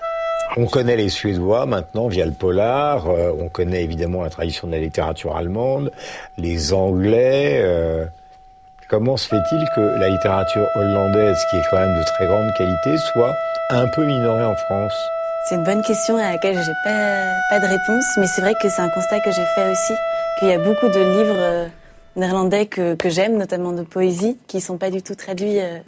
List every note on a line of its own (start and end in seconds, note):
0.00 0.49 E5
0.49 9.24 F#5
9.29 16.54 E5
16.54 18.52 F#5
18.52 20.52 E5
20.55 21.55 D5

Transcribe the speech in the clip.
On connaît les Suédois maintenant via le polar, euh, on connaît évidemment la tradition de la littérature allemande, les Anglais. Euh, Comment se fait-il que la littérature hollandaise, qui est quand même de très grande qualité, soit un peu minorée en France? C'est une bonne question à laquelle je n'ai pas, pas de réponse, mais c'est vrai que c'est un constat que j'ai fait aussi, qu'il y a beaucoup de livres euh, néerlandais que, que j'aime, notamment de poésie, qui ne sont pas du tout traduits euh,